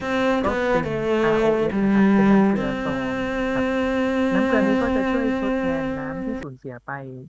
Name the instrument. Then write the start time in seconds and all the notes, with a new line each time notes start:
cello
0.00 C4
0.47 B3
0.84 A3
1.72 G3
2.56 C4